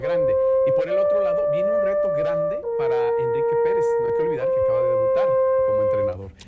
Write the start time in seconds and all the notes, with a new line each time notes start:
0.00 C5
0.87 D5
2.63 A#4
4.39 C5